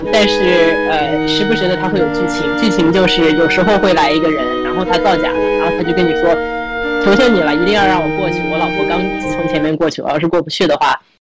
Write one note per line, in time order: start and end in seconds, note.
0.00 0.99 G#3
0.00 1.93 D#4
0.00 0.96 B4
0.06 0.97 G#5
0.96 1.95 D#3
0.96 4.35 A#4
0.96 1.93 F#5
1.93 2.92 A#3
1.93 2.90 D4
1.93 2.93 F5
2.90 6.77 D#4
2.90 3.89 F#5
2.97 4.37 F#3
3.89 4.85 D#5
4.37 4.83 B3
4.37 4.84 F#4
4.83 5.32 A#3
4.83 5.81 B4
4.83 5.33 F5
5.33 5.83 G#3
5.33 5.81 G#5
5.83 7.77 A#3
5.83 9.21 A#4
5.83 6.30 F#5
6.30 7.74 F5
6.83 7.76 D4
7.74 8.26 D#3
7.74 9.69 D#4
7.74 9.68 G5
8.26 8.74 F3
8.74 9.22 G3
9.21 9.69 D#3
9.21 9.69 C5